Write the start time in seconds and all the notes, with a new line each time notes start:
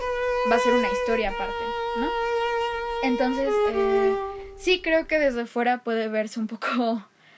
0.00 B4
1.28 A#4
3.44 G#4
3.74 G4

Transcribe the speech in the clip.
va a ser una historia aparte, ¿no? Entonces, eh, sí creo que desde fuera puede verse un poco